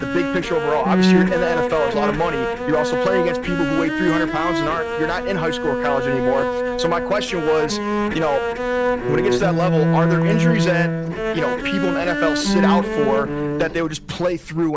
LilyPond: \new Staff \with { instrumentName = "cello" } { \time 4/4 \tempo 4 = 140 cis'4 ais4 fis4 b4 | ais8 gis8 ais4 b2 | cis'4 dis'4 e'4 ais4 | b1~ |
b4 ais4 gis4 ais4 | b4 b,4 e2~ | e2 a8 b8 cis'4 | d'4 g4 a4 d4 | }